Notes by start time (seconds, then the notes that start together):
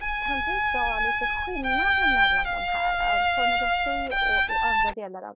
0.00 G#5
1.63 G5
2.44 F5
4.10 G5
4.48 A5